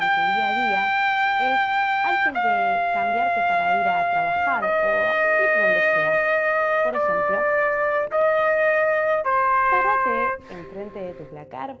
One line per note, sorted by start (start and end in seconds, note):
0.00 2.31 G5
2.34 4.61 F5
4.61 6.92 D#5
6.93 8.09 D5
8.11 9.24 D#5
9.24 10.40 C5